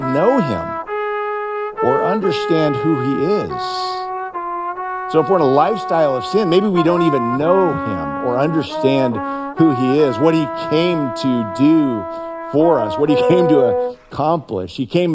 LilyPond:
\new Staff \with { instrumentName = "trombone" } { \time 4/4 \tempo 4 = 138 e'2 gis'2 | a'4 gis'2. | fis'2 f'4 fis'4~ | fis'2.~ fis'8 f'16 dis'16 |
f'4 cis'2. | dis'4 cis'4 fis'4 e'4~ | e'1~ | e'4 dis'4 b2 | }